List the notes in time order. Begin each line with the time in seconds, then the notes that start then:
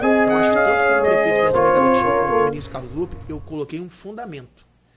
0.00 C4 G#4 D#5 G#5
0.28 F#5
0.51 C#4 F5
0.76 C#5
1.00 G#3 D#5
1.28 C5
1.53 A#3 F4 C#5
1.75 C4
2.03 C#4 A#4
2.28 A#3 A4